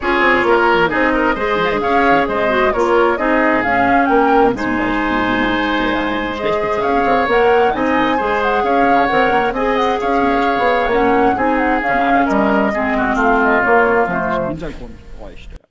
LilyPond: <<
  \new Staff \with { instrumentName = "flute" } { \time 4/4 \tempo 4 = 132 cis''2 dis''2 | f''4 dis''4 cis''4 dis''4 | f''4 g''4 gis''2~ | gis''2 dis''4 f''4 |
fis''4 gis''4. fis''8 f''4 | fis''4 gis''8 fis''8 f''2 | fis''4 gis''8 fis''8 f''4 dis''4~ | dis''4 f''8 dis''8 cis''4 c''4 | }
  \new Staff \with { instrumentName = "oboe" } { \time 4/4 gis'4 ais'4 gis'8 ais'8 c''4 | cis''4 c''4 ais'4 gis'4~ | gis'4 ais'4 c''2~ | c''2. cis''4~ |
cis''4 dis''4 c''4 cis''4~ | cis''4 dis''4 cis''2~ | cis''4 gis'2 ais'4 | gis'8 fis'8 f'2. | }
  \new Staff \with { instrumentName = "clarinet" } { \time 4/4 f'2 dis'4 gis'4~ | gis'4. fis'8 f'4 dis'4 | cis'2 dis'2~ | dis'2 gis'2 |
ais'4 dis'4 gis'2 | ais'4 gis'2. | cis'4 dis'4 cis'2 | c'2 ais4 a4 | }
  \new Staff \with { instrumentName = "bassoon" } { \time 4/4 cis'8 c'8 ais4 c'4 gis4 | cis'4 gis4 ais4 c'4 | cis'4 ais4 gis2~ | gis2. cis'8 c'8 |
ais4 c'4 gis4 cis'4 | c'8 ais8 c'4 cis'4~ cis'16 b8. | ais4 c'4 cis'4 g4 | gis4 a4 ais4 f4 | }
>>